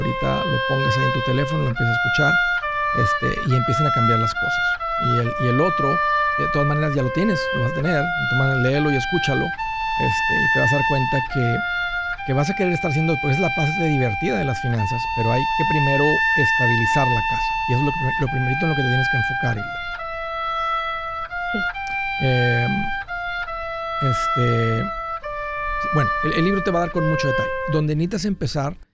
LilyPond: \new Staff \with { instrumentName = "oboe" } { \time 4/4 \tempo 4 = 69 c''2 f''4 d''4 | e''4 f''8 e''8 d''2 | c''4 f''4 g''4 a''4~ | a''4 f''4 g''2~ |
g''4 a''2.~ | a''4 g''4. f''8 e''4~ | e''8 f''8 g''4. f''8 e''4~ | e''4 d''2 c''4 | }